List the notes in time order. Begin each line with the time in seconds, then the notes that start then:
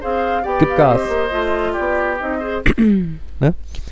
0.00 C4 G#4 C5 F5
0.42 B3 G4 D5 G5
0.69 F5
0.87 C4 C5 D#5
1.08 A#3
1.29 A3 F4
1.72 G4 D5
1.78 B3
2.19 C4 D#4 D#5
2.39 G#4 C5